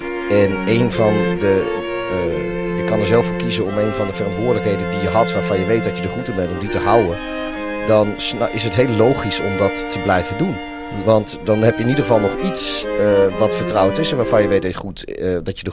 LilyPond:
<<
  \new Staff \with { instrumentName = "violin" } { \time 4/4 \tempo 4 = 131 ais'2 c''4 cis''4~ | cis''4 c''2. | e''4 f''2.~ | f''2~ f''8 g''4 gis''8~ |
gis''4. f''2~ f''8~ | f''1~ | f''4 g''4. f''8 dis''8 d''8 | c''8 d''8 dis''4 d''4 c''4 | }
  \new Staff \with { instrumentName = "violin" } { \time 4/4 f'4 ais'4 a'4 ais'8 a'8 | ais'4 a'2. | c''1~ | c''2~ c''8 ais'4 dis''8~ |
dis''8 c''4 ais'2~ ais'8~ | ais'1~ | ais'2 g'2 | gis'8 ais'8 c''4 b'4 g'4 | }
  \new Staff \with { instrumentName = "viola" } { \time 4/4 cis'2 f'2~ | f'1 | g'4 a'2.~ | a'2 g'8 f'4 dis'8~ |
dis'4. d'2~ d'8~ | d'1~ | d'4 dis'4 d'4 c'8 d'8 | dis'4 gis'8. f'16 d'8 dis'8 e'4 | }
  \new Staff \with { instrumentName = "cello" } { \time 4/4 ais4 fis4 f4 ais4 | ais,4 f2. | c'4 f2.~ | f4. f'8 dis'8 d'4 c'8~ |
c'8 gis4 ais2~ ais8~ | ais1~ | ais4 dis'4 b4 c'8 ais8 | gis4 g8 f8 g4 c4 | }
>>